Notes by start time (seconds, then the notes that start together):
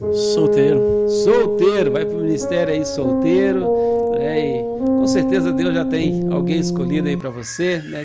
0.00 G#3
2.39 C#4
3.01 C4
3.61 A#3
4.79 C4
6.01 F3